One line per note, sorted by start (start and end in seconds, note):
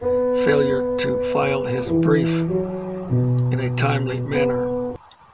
0.01 1.86 B3
1.87 2.48 E3
2.48 3.10 F#3
3.10 4.32 B2
4.32 4.94 B3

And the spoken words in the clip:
failure to file his brief in a timely manner,